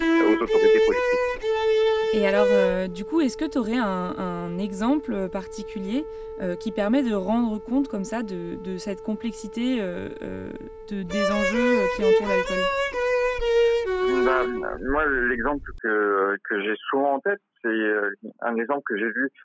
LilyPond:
\new Staff \with { instrumentName = "violin" } { \time 4/4 \tempo 4 = 130 e'4 a'4 b'4 a'4~ | a'4 b'4 a'2~ | a'1~ | a'1~ |
a'1~ | a'1 | d''8 cis''8 b'4 a'8 b'8 cis''4 | b'4 ais'4 fis'2 | }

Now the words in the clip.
aux autorités politiques. Et alors, du coup, est-ce que tu aurais un, un, exemple particulier qui permet de rendre compte comme ça de, de cette complexité de, des enjeux qui entourent l'alcool? Bah, moi, l'exemple que, que j'ai souvent en tête, c'est euh, un exemple que j'ai vu